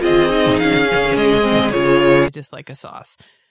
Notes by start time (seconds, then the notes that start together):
0.00 C4 F4 G#4 D#5
0.29 D#4
0.58 C#4 F5
0.85 C#4
1.15 G#3 D#5
1.42 C4
1.70 C#3 F4 C#5